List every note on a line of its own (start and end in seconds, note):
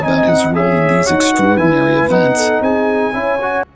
0.00 0.56 C4
0.00 0.52 D#4
0.00 0.55 D#5
0.00 0.27 G#5
0.27 0.53 F#5
0.54 1.07 C#4
0.54 1.05 G#4
0.54 1.34 C#5
0.54 1.06 E5
1.05 1.60 D#4
1.05 1.57 F#4
1.05 1.57 F#5
1.34 2.36 B4
1.57 2.10 E4
1.57 2.08 E4
1.57 2.08 G#5
2.08 2.59 B3
2.08 3.12 D#4
2.08 2.62 F#5
2.36 2.61 A4
2.60 3.12 C4
2.60 3.13 G#4
2.60 3.63 G#5
3.12 3.63 C#4
3.12 3.38 E4
3.12 3.63 C#5
3.41 3.63 F#4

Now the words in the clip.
about his role in these extraordinary events.